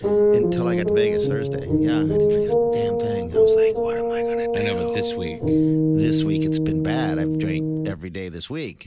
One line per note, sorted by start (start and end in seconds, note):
0.02 0.42 G#3
0.42 0.84 F3
0.84 1.23 G#3
1.23 1.65 C#3
1.69 2.09 D#3
2.09 2.48 G#3
2.48 3.31 A#3
3.34 3.74 A3
3.74 5.41 A#3
5.42 7.92 D#3